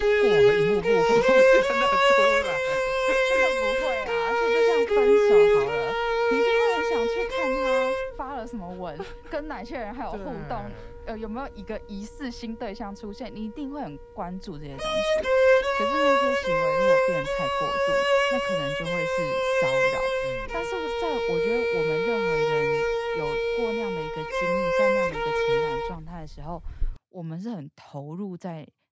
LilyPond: \new Staff \with { instrumentName = "violin" } { \time 4/4 \tempo 4 = 74 gis'4 ais'8 c''8 cis''4 c''4~ | c''4 ais'4 gis'4 ais'4~ | ais'4 c''4 ais'2~ | ais'1~ |
ais'2~ ais'16 dis''8 c''8 cis''8.~ | cis''16 c''4 cis''2 c''8.~ | c''4~ c''16 ais'2~ ais'8.~ | ais'2 c''4 ais'4 | }